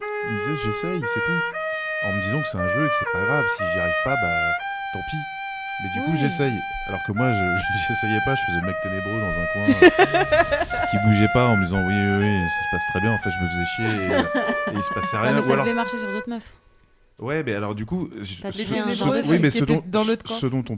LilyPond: \new Staff \with { instrumentName = "trumpet" } { \time 4/4 \tempo 4 = 118 gis'2 ais'4 dis''4~ | dis''4 d''4 ais'4 dis''4 | f''4 g''2.~ | g''2 f''4 g''4~ |
g''4 dis''2.~ | dis''4 f''2 fis''4 | gis''2 fis''4. e''8 | d''4 cis''4 b'2 | }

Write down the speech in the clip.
ils me disaient j'essaye c'est tout en me disant que c'est un jeu et que c'est pas grave si j'y arrive pas bah tant pis. Mais du coup, j'essaye. Alors que moi, je j'essayais pas. Je faisais le mec ténébreux dans un coin euh, qui bougeait pas en me disant oui, oui, oui, ça se passe très bien. En fait, je me faisais chier et, et il se passait Ah, rien. mais Ou ça alors- devait marcher sur d'autres meufs. Ouais, mais alors du coup, ce, ce- oui, mais ce dont, dans ce dont on